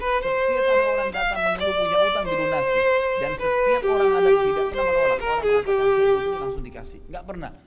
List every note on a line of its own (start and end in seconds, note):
0.00 0.22 B4
0.22 1.12 C5
1.13 1.35 F5
1.35 1.57 E5
1.59 2.25 D5
2.25 3.38 C5
3.39 3.82 B4
3.82 4.72 G4
4.73 5.19 C5
5.20 5.42 A#4
5.42 5.65 G#4
5.65 6.55 G4